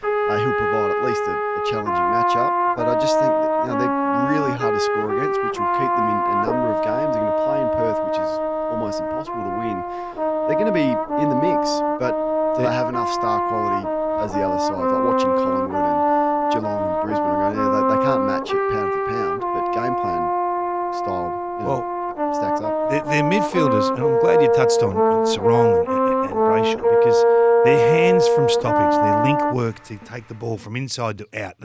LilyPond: \new Staff \with { instrumentName = "trombone" } { \time 4/4 \tempo 4 = 65 gis'2 f'4 dis'4 | cis'4 gis'8 g'8 f'4 dis'4~ | dis'2 f'4 dis'4 | d'4 dis'4 f'4 dis'8 d'8 |
c'4 d'4 dis'8 d'8 c'4 | g'4 f'2. | d'8 dis'8 d'8 c'8 ais4 a8 ais8 | c'8 a8 ais2 d'4 | }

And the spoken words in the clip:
uh, he'll provide at least a, a challenging matchup. But I just think that you know they're really hard to score against, which will keep them in a number of games. They're going to play in Perth, which is almost impossible to win. They're going to be in the mix, but do they have enough star quality as the other sides? Like watching Collingwood and Geelong and Brisbane, I go, yeah, they, they can't match it pound for pound, but game plan style you know, well. stacks up. They're, they're midfielders, and I'm glad you touched on, on Serong and, and, and Brayshaw because their hands from stoppage, their link work to take the ball from inside to out,